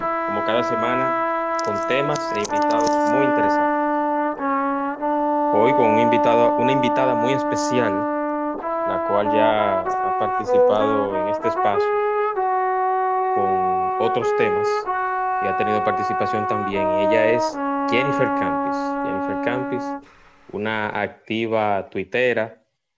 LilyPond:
\new Staff \with { instrumentName = "trombone" } { \time 4/4 \tempo 4 = 96 e'1 | d'2. cis'4 | d'1~ | d'4.~ d'16 e'4 d'8 e'8 fis'16~ |
fis'8. b8 cis'8 dis'8 e'16 fis'16 gis'4 fis'16~ | fis'2~ fis'8. gis'4 fis'16~ | fis'2~ fis'8. dis'4~ dis'16 | cis'1 | }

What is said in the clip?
como cada semana, con temas e invitados muy interesantes. Hoy con un invitado, una invitada muy especial, la cual ya ha participado en este espacio con otros temas y ha tenido participación también. Ella es Jennifer Campis. Jennifer Campis, una activa tuitera,